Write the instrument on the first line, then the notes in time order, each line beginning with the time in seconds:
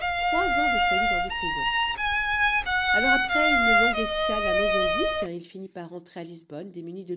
violin
0.00 F5
1.29 A#5
1.97 G#5
2.65 F#5
3.29 F5
3.93 D#5